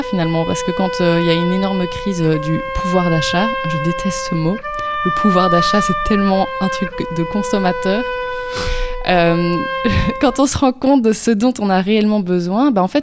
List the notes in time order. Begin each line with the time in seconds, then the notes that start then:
0.01 B4
2.31 C5
4.62 D5
6.32 C5
6.91 B4
9.25 C5